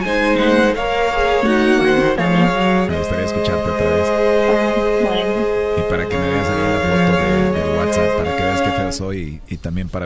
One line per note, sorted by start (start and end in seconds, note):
0.00 0.75 G#3
0.00 0.76 D#4
0.00 0.75 C5
0.00 0.36 G#5
0.38 0.73 F#5
0.75 1.45 A#3
0.75 1.13 A#4
0.75 1.82 C#5
0.75 1.44 F5
1.13 1.44 G#4
1.44 1.81 D#4
1.44 2.15 F#4
1.44 2.15 F#5
1.81 2.16 D#3
1.81 2.17 C5
2.17 2.53 F3
2.17 8.96 G#4
2.17 2.89 C#5
2.17 2.89 F5
2.53 2.88 F#3
2.88 6.10 G#3
2.88 6.10 C5
2.88 6.09 D#5
6.09 6.44 C#3
6.09 7.86 C#5
6.09 7.52 F5
6.44 6.79 D#3
6.82 7.18 F3
7.19 7.55 F#3
7.52 8.27 G#3
7.52 8.24 D#5
7.86 8.22 C5
8.24 8.98 C#4
8.24 8.96 C#5
8.24 8.95 F5